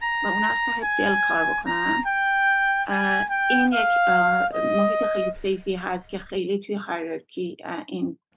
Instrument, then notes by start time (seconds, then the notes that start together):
clarinet
0.00 A#5
0.81 G#5
1.65 A#5
2.04 G5
2.89 G#5
3.28 G5
3.71 F5
4.51 D#5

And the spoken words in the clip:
و اونا از ته دل کار بکنن این یک محیط خیلی سیفی هست که خیلی توی هایرارکی این